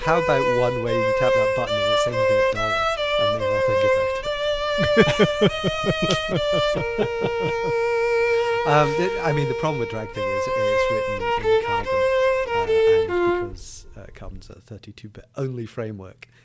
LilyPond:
\new Staff \with { instrumentName = "violin" } { \time 4/4 \tempo 4 = 142 b'2 c''2 | d''4 c''4 e''4 d''4 | c''2 d''2~ | d''4 dis''2 d''4 |
ais'1~ | ais'1 | c''2~ c''8 ais'8 a'8 ais'8 | c''4. ais'8 a'4 f'4 | }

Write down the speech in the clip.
How about one where you tap that button and it sends me a dollar, and then I'll think about it. um, I mean, the problem with DragThing is it's written in Carbon, uh, and because uh, Carbon's a 32-bit only framework,